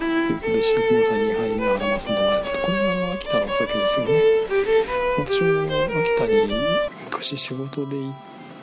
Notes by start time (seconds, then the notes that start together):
0.00 E4
0.41 A4
1.58 B4
1.79 C#5
2.05 D5
2.43 C#5
3.25 D5
3.47 C#5
3.67 D5
4.05 A4
4.49 G4
4.65 A4
4.86 B4
5.27 G4
5.68 C5
5.88 A#4
6.27 A4
6.49 D5